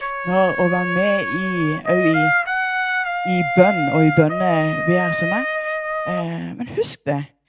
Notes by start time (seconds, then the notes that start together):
0.00 C#5
1.84 D#5
2.13 F5
2.46 F#5
3.05 F5
4.28 D#5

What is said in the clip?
når, og være med i, i, i bønn og i bønnebegjær som er. Eh, men husk det.